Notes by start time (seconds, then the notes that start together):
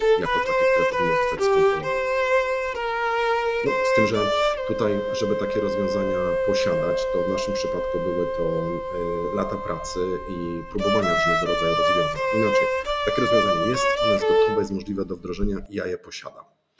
0.00 A4
0.24 B4
0.45 C5
0.91 B4
1.38 G4
1.82 C5
2.74 A#4
3.65 C5
4.14 D5
4.57 C5
10.79 D5
11.02 E5
11.45 D5
12.15 C5
12.84 D5
13.73 C#5
13.96 D5
14.20 A4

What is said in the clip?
jako takie, które powinny zostać skontrolowane. No, z tym, że tutaj, żeby takie rozwiązania posiadać, to w naszym przypadku były to e, lata pracy i próbowania różnego rodzaju rozwiązań. Inaczej, takie rozwiązanie jest, ono jest gotowe, jest możliwe do wdrożenia i ja je posiadam.